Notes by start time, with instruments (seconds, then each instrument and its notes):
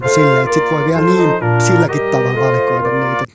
0.01 tuba A3, trombone F4, horn C5, trumpet F5
0.45 tuba A#3, horn A#4, trumpet D5
0.94 tuba F3, horn A4, trumpet C5
1.17 trombone D#4
1.41 tuba A#2, trombone D4, horn F4, trumpet A#4
1.86 tuba G3, trombone G4, horn A#4, trumpet D#5
2.33 tuba A3, trombone F4, horn C5
2.80 tuba A#3, horn A#4, trumpet D5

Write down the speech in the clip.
kuin silleen, että sit voi vielä niin silläkin tavalla valikoida niitä, että